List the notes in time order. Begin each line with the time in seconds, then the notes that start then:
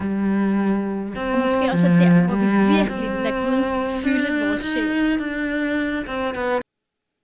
0.00 G3
1.15 C4
1.72 F3
2.28 G3
2.88 C4
4.03 D4
4.61 D#4
5.18 D4
6.06 C4
6.35 B3